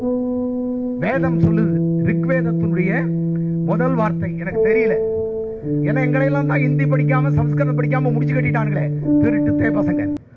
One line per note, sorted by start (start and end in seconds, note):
0.00 1.12 B3
1.12 4.51 E3
4.51 5.62 A3
5.62 9.02 D3
9.04 10.17 D4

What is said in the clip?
வேதம் சொல்லுது. ரிக்வேதத்தினுடைய முதல் வார்த்தை. எனக்கு தெரியல. ஏன்னா எங்களையெல்லாம் தான் ஹிந்தி படிக்காம சம்ஸ்கிருதம் படிக்காம முடிச்சு கட்டிட்டானுங்களே. திருட்டு தே பசங்க.